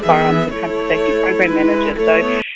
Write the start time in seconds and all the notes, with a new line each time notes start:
0.00 E3 G#4 E5
0.07 B3
0.48 A3 E4 C#5
1.46 E3 G#3 B4
1.96 A3 C#5
2.19 B3